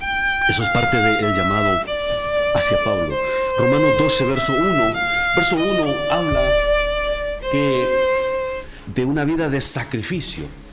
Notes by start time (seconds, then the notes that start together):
0.00 G5
0.60 F5
1.22 E5
1.87 D5
3.10 C5
4.35 E5
4.93 F5
5.56 D#5
5.85 D5
7.42 C5